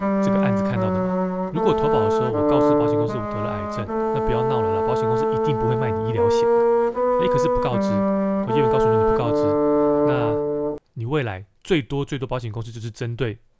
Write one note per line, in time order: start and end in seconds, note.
0.00 0.74 G3
0.74 1.51 F#3
1.54 2.31 A3
2.31 3.07 D3
3.07 3.84 G#3
3.87 6.15 A3
6.15 6.92 A#3
6.93 7.70 B3
7.71 8.46 G3
8.46 9.20 A3
9.20 10.74 D3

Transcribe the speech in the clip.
这个案子看到的嘛。如果投保的时候我告知保险公司我得了癌症，那不要闹了啦，保险公司一定不会卖你医疗险了。诶，可是不告知，我业务员告诉你你不告知，那你未来最多最多保险公司就是针对